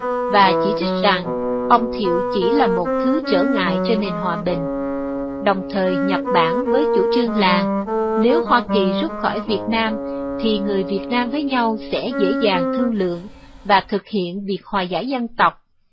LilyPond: \new Staff \with { instrumentName = "bassoon" } { \time 4/4 \tempo 4 = 149 b4 e4 fis4 b,4~ | b,4 b4 ais4 c'4 | cis'4 fis4 gis4 cis4~ | cis2~ cis8 cis'4 b8~ |
b8 ais4. gis8 g4 a8~ | a8 ais8 gis8 g4 gis4 gis,8~ | gis,8 cis2.~ cis8~ | cis2 cis'4 c'4 | }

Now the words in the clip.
và chỉ trích rằng ông Thiệu chỉ là một thứ trở ngại cho nền hòa bình. Đồng thời Nhật Bản với chủ trương là, nếu Hoa Kỳ rút khỏi Việt Nam, thì người Việt Nam với nhau sẽ dễ dàng thương lượng và thực hiện việc hòa giải dân tộc,